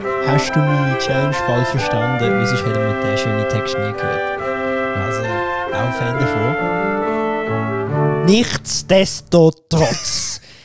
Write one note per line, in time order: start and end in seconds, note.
0.00 0.24 C4
0.00 0.68 C4
0.00 0.44 G4
0.00 0.46 E5
0.24 0.46 D4
0.46 0.67 E4
0.46 1.78 C5
0.46 1.31 G5
0.67 0.86 D4
0.67 0.89 F4
0.86 1.08 E4
0.86 1.11 G4
1.11 1.32 C4
1.11 1.32 E4
1.31 1.54 F4
1.31 1.75 F4
1.31 1.74 A5
1.54 1.76 E4
1.75 2.19 B3
1.75 2.20 D4
1.75 2.22 D5
1.75 1.98 G5
2.00 2.63 F5
2.20 2.62 G3
2.20 5.27 G4
2.20 2.64 B4
2.62 3.93 C4
2.62 3.94 C5
2.62 3.72 E5
3.73 3.94 F5
3.94 4.38 B3
3.94 4.37 D5
3.94 4.39 G5
4.39 5.24 C4
4.39 5.94 C5
4.39 5.22 E5
5.22 5.68 F4
5.22 5.66 A5
5.28 5.70 F4
5.70 6.14 C4
5.70 6.58 E4
5.70 6.13 G5
5.94 6.16 A#4
6.13 6.59 D4
6.13 7.67 A4
6.13 7.00 F5
6.58 6.77 F3
6.58 7.46 D4
6.77 6.99 G3
7.00 7.47 A3
7.00 7.88 E5
7.47 7.87 A2
7.47 7.91 C#4
7.67 7.89 G4
7.87 8.31 D3
7.87 8.35 A3
7.87 8.34 F#4
7.87 8.35 D5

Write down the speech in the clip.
hast du meine Challenge voll verstanden, weil sonst hätten wir diesen schönen Text nie gehört. Also, auch Fan davon. Nichtsdestotrotz